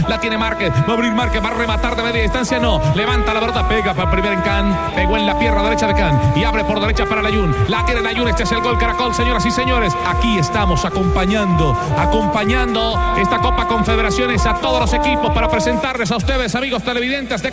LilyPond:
\new Staff \with { instrumentName = "trombone" } { \time 4/4 \tempo 4 = 121 e'1~ | e'4 dis'4 gis'4 fis'4 | e'2 d'2~ | d'2 g'4. f'8 |
g'8 e'8 f'2.~ | f'2 g'4 f'4 | d'4 g'4 f'2 | g'4 f'8 dis'8 d'4 dis'4 | }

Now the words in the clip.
La tiene Márquez. Va a abrir Márquez. Va a rematar de media distancia. No. Levanta la pelota. Pega para el primer en Can. Pegó en la pierna derecha de Can. Y abre por derecha para Layun. La tiene Layun. Este es el gol Caracol. Señoras y señores. Aquí estamos acompañando. Acompañando esta Copa Confederaciones a todos los equipos para presentarles a ustedes, amigos televidentes de